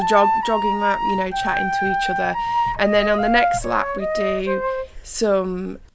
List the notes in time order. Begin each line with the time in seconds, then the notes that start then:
0.00 A5
0.42 A#5
1.30 G5
2.33 A#5
2.76 D#5
3.17 F5
3.62 C#5
3.99 D#5
4.45 C5